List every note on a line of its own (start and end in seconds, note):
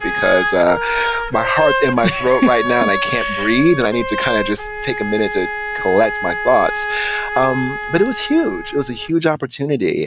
0.00 0.65 G#4
0.67 1.32 A#4
1.32 1.96 C5
1.96 3.90 C#5
3.90 4.56 C5
4.57 9.10 G#4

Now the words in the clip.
Because, uh, my heart's in my throat right now and I can't breathe and I need to kind of just take a minute to collect my thoughts. Um, but it was huge. It was a huge opportunity.